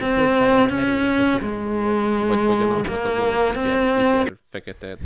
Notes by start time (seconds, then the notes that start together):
0.00 C4
0.69 C#4
1.41 G#3
2.87 A#3
3.54 C4